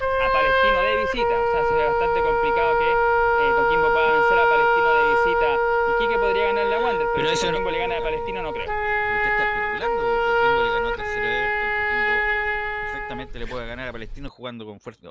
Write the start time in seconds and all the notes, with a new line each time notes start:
0.00 C5
1.16 A#4
8.66 G#4
9.81 A#4
10.98 G#4